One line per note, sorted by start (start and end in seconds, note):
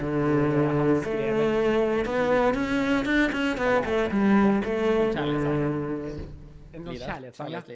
0.00 1.03 D3
1.04 2.05 A3
2.05 2.54 B3
2.54 3.05 C#4
3.05 3.31 D4
3.32 3.57 C#4
3.57 3.83 B3
3.85 4.10 A3
4.11 4.62 G3
4.64 5.14 A3
5.14 6.17 D3